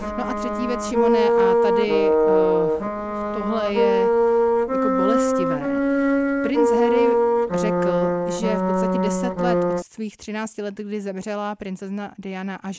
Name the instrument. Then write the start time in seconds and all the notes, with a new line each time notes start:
bassoon
0.00 G#3
0.92 A#3
1.87 D#3
2.79 G#3
3.73 A#3
4.67 C4
5.59 C#4
6.54 A#3
7.49 F3
8.41 F#3
9.35 F3